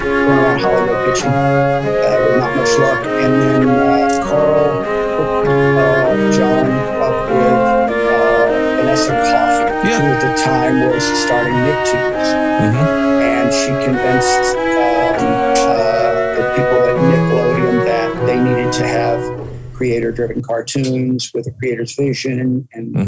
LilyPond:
<<
  \new Staff \with { instrumentName = "flute" } { \time 4/4 \tempo 4 = 99 cis''4. dis''8 f''4 dis''4 | cis''4 dis''4 f''4 dis''4~ | dis''4 cis''4 dis''2 | f''4 d''4 dis''4 f''4 |
g''4. gis''8 ais''2 | gis''4 e''2 fis''4 | gis''4 fis''4 e''4 dis''4 | cis''2 b'2 | }
  \new Staff \with { instrumentName = "horn" } { \time 4/4 gis'4 ais'8 c''8 cis''4 c''4 | ais'4 gis'2 ais'4 | gis'2 ais'4 gis'8 ais'8 | c''4 ais'4. a'8 ais'4~ |
ais'2. dis''4~ | dis''4 cis''2 b'4~ | b'4 cis''2 b'4~ | b'4 ais'4 fis'2 | }
  \new Staff \with { instrumentName = "cello" } { \time 4/4 f'4 fis'4 gis'4. fis'8 | f'4 dis'4 cis'2 | c'4 f'4 dis'4 c'4~ | c'4 f'4 dis'4 d'4 |
dis'2 f'4 fis'4 | dis'4 gis'2 fis'4 | e'4 cis'4 fis'2 | gis'4 fis'8 e'8 dis'2 | }
  \new Staff \with { instrumentName = "double bass" } { \time 4/4 cis'4 fis4 cis4 gis4 | ais4 c'4 cis'4 fis4 | gis4 cis4 g4 gis4 | a4 ais4 c'4 ais4 |
dis'2 d'4 dis'4 | c'4 cis'2 dis'4 | e'4 ais2 b4 | e4 fis4 b,2 | }
>>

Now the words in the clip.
going around Hollywood pitching uh, with not much luck. And then uh, Carl hooked uh, John up with uh, Vanessa Coffey, Yeah. who at the time was starting Nicktoons, hmm and she convinced um, uh, the people at Nickelodeon that they needed to have creator driven cartoons with a creator's vision and Mhm.